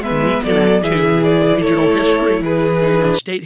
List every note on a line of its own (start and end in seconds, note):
0.00 0.40 G#3
0.00 0.82 B3
0.00 0.44 B4
0.00 0.42 E5
0.43 0.82 F#3
0.43 0.82 A4
0.43 0.83 D5
0.82 1.61 E3
0.82 2.81 E4
0.82 1.59 G#4
0.82 1.23 E5
1.23 1.62 D5
1.59 2.40 A3
1.59 2.39 A4
1.59 2.42 C#5
2.40 3.19 E3
2.40 3.19 G#4
2.40 3.19 B4
2.81 3.01 D#4
3.01 3.19 D4